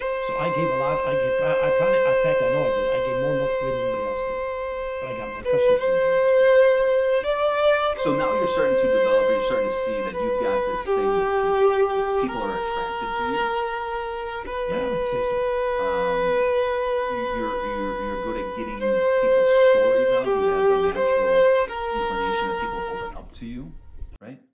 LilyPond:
\new Staff \with { instrumentName = "violin" } { \time 4/4 \tempo 4 = 83 c''1~ | c''2.~ c''8 b'8 | c''2 d''4 c''4~ | c''2 b'4 g'4~ |
g'4 ais'2. | b'1~ | b'2 c''2 | g'4 c''4 ais'2 | }